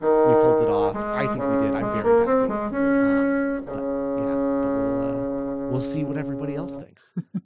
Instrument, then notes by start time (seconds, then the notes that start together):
bassoon
0.01 D#3
0.93 G#3
1.37 C#3
1.80 G#3
2.03 A#3
2.25 C4
2.48 G#3
2.70 C#4
3.66 C#3